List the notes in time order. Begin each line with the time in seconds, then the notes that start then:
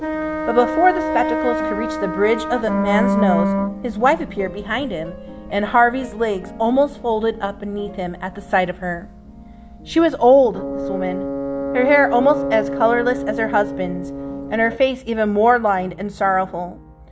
0.00 D#4
2.66 G3
3.68 G#3
10.53 C#3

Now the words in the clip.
But before the spectacles could reach the bridge of the man's nose, his wife appeared behind him, and Harvey's legs almost folded up beneath him at the sight of her. She was old, this woman, her hair almost as colorless as her husband's, and her face even more lined and sorrowful.